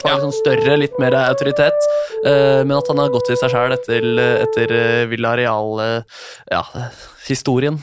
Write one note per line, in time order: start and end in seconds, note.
0.00 0.29 C#5
0.29 0.89 A4
0.91 1.21 B4
1.23 1.49 C#5
1.49 2.08 D5
2.10 2.69 A4
2.71 3.87 B4
3.87 5.06 A4